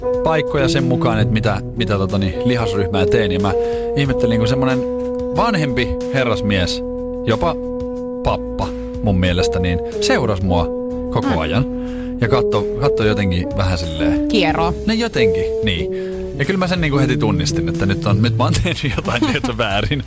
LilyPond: \new Staff \with { instrumentName = "tuba" } { \time 4/4 \tempo 4 = 103 b4 e4 b,4 fis4 | b8 ais8 gis4 ais4 b4~ | b1~ | b1 |
ais4 gis8 fis8 b2~ | b4 gis4 a8 b8 cis'4 | d'4 gis4 a4 fis4 | cis4 d4 e4 a,4 | }